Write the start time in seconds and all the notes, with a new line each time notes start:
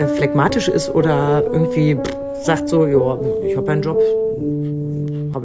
0.00 D4
0.48 C#4
0.99 B3
1.24 A3
1.45 B3
1.95 C#4
2.44 D4
2.68 C#4
2.93 B3
3.17 A3
3.41 G3
3.92 A3
4.37 D3